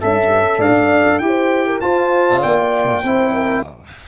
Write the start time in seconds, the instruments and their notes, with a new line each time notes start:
0.00 tuba C#4, trombone A4, horn E5, trumpet E5
0.58 tuba D4, horn D5, trumpet F5
1.18 tuba E4, trombone G4, trumpet G5
1.26 horn C5
1.66 horn A#4
1.80 tuba F4, trombone F4, horn C5, trumpet A5
2.42 tuba A#3, horn D5, trumpet G5
3.03 tuba C4, trombone E4, horn C5
3.33 horn A#4